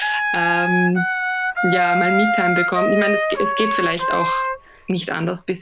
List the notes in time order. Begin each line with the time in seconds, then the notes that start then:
0.00 G#5
0.94 F#5
1.55 F5
2.74 D#5
3.35 C#5
3.99 C5